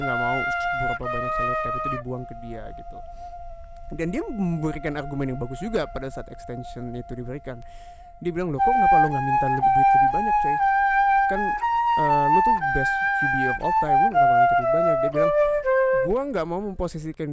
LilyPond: \new Staff \with { instrumentName = "flute" } { \time 4/4 \tempo 4 = 119 f''2 dis''2 | f''1~ | f''1~ | f''1~ |
f''4 g''4 gis''4 g''4 | gis''4 g''4. gis''8 ais''4 | a''4 g''2 a''8 g''8 | f''4 e''4 d''4 c''4 | }